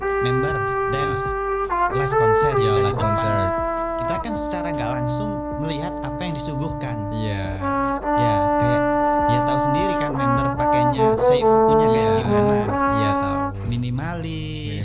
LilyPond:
\new Staff \with { instrumentName = "trombone" } { \time 4/4 \tempo 4 = 142 g'1 | f'8 g'8 a'4 g'4 e'4~ | e'2 d'2~ | d'1~ |
d'2 cis'4 d'4~ | d'1 | cis'4 d'4 a8 b8 a4~ | a4 gis4 cis'2 | }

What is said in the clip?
member dance live konser Ya kita live di depan. concert. Kita kan secara nggak langsung melihat apa yang disuguhkan. Iya. Ya, kayak ya tahu sendiri kan member pakainya seifukunya kayak Iya, gimana. Iya tahu. Minimalis.